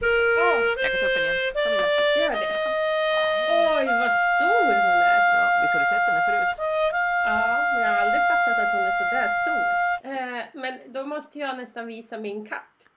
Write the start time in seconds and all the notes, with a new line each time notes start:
0.01 A#4
0.76 C5
1.54 D5
2.31 D#5
3.85 F5
6.57 D#5
6.91 F5